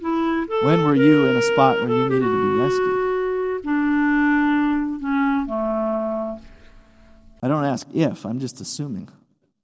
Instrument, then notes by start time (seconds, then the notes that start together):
clarinet
0.00 E4
0.47 A4
0.95 A#4
1.87 A4
2.09 G4
2.20 F#4
3.63 D4
4.99 C#4
5.45 A3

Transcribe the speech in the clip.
When were you in a spot where you needed to be rescued? I don't ask if, I'm just assuming.